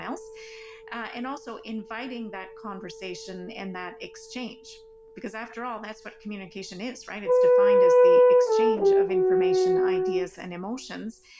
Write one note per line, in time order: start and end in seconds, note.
0.00 7.25 A4
7.25 8.47 B4
8.47 8.77 A4
8.80 9.08 G4
9.08 10.29 F#4